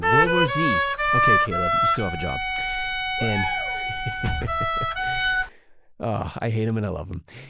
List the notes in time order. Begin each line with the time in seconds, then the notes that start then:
0.01 A4
0.25 B4
0.47 C#5
0.97 D5
1.50 E5
1.97 F#5
4.46 E5
4.95 F#5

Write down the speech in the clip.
World War Z. Okay, Caleb, you still have a job. And oh, I hate him and I love him.